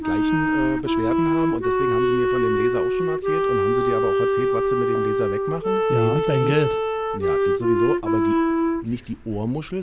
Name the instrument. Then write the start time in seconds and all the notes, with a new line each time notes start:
clarinet
0.00 D#4
0.84 E4
1.59 F#4
3.21 G4
5.61 A4
7.19 G4
7.59 F4
8.02 E4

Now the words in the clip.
gleichen äh, Beschwerden haben und deswegen haben sie mir von dem Laser auch schon erzählt und haben sie dir aber auch erzählt, was sie mit dem Laser wegmachen. Ja, Nämlich dein die, Geld. Ja, das sowieso, aber die nicht die Ohrmuschel,